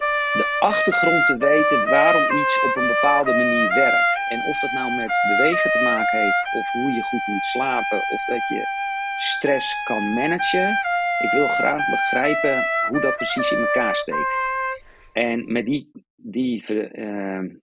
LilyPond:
\new Staff \with { instrumentName = "trumpet" } { \time 4/4 \tempo 4 = 130 d''4. dis''8 f''4 d''4 | dis''4 c''4 d''4 dis''4 | f''4 g''2 f''4 | dis''4 f''4 g''2~ |
g''1~ | g''8 gis''2 g''4 f''8~ | f''4. g''4 e''4. | d''8 e''16 f''16 d''4. c''4. | }